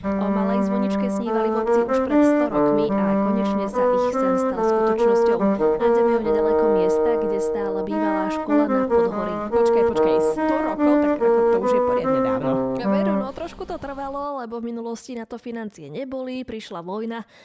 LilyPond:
\new Staff \with { instrumentName = "bassoon" } { \time 4/4 \tempo 4 = 145 g2. a4 | ais8 c'8 d'4 d4 g4~ | g4 b4 c'4 a4 | ais4 g8 dis8 ais4 dis4~ |
dis2. dis'4~ | dis'8 d'8 c'8 ais8 gis4 ais4 | dis4 dis'4 d'4 ais4 | b4 c'4 c4 g4 | }